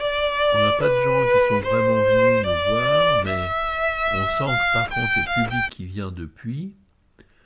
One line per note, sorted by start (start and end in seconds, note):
0.00 0.80 D5
0.80 1.61 B4
1.63 2.43 C5
2.43 3.24 D5
3.25 4.46 E5
4.46 4.86 F5
4.90 5.26 G5
5.26 5.47 F5
5.50 5.69 G5